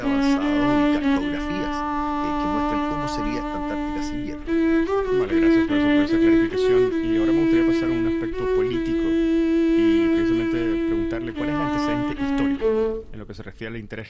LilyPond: \new Staff \with { instrumentName = "viola" } { \time 4/4 \tempo 4 = 148 cis'4 d'4. cis'8 d'4~ | d'1~ | d'2. e'4 | g'8 fis'8 e'4 d'4 e'4 |
fis'4 e'2.~ | e'8 fis'4 e'2~ e'8~ | e'1 | d'2 cis'4 a4 | }